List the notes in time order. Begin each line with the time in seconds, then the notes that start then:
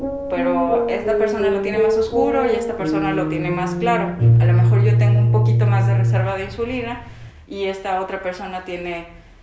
0.00 C#4
0.35 C4
0.68 A#3
1.02 G#3
1.38 G3
1.73 A3
2.12 A#3
2.79 D#3
3.47 F3
4.19 A#2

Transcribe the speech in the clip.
pero esta persona lo tiene más oscuro y esta persona lo tiene más claro. A lo mejor yo tengo un poquito más de reserva de insulina y esta otra persona tiene